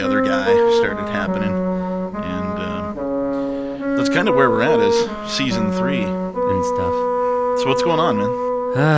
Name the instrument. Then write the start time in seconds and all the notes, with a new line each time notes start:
bassoon
0.00 C4
0.44 A#3
0.86 G#3
1.25 F#3
2.12 G#3
2.94 C#3
3.78 C#4
4.25 B3
4.64 A#3
5.05 G#3
5.49 F#3
6.33 B3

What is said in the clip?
other guy started happening. And um, that's kind of where we're at is season three. and stuff. So what's going on, man?